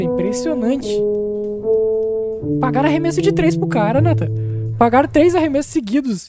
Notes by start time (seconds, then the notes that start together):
0.00 B3
0.82 G#3
1.62 A3
2.42 D3
3.16 E3
3.96 A2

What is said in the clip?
é impressionante. Pagaram arremesso de três pro cara, Nathan. Pagaram três arremessos seguidos